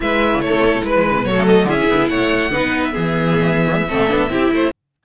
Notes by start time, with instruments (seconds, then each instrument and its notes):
0.00 cello G#3, viola E4, violin B4 E5
0.39 cello A3, violin A4 C#5
0.83 cello G#3, violin B4
1.24 cello F#3, viola A3, violin A4 C#5
1.47 violin D#5
1.67 cello C#4, viola E4, violin G#4 E5
1.88 cello B3
2.08 cello A3, violin C#5 F#5
2.51 cello B3, viola D#4, violin B4
2.83 violin E5
2.92 cello E3, viola B3, violin G#4
3.87 cello A3, viola C4, violin A4
4.08 cello B3, viola D4
4.29 cello C4, viola E4, violin G4
4.51 cello A3, violin C5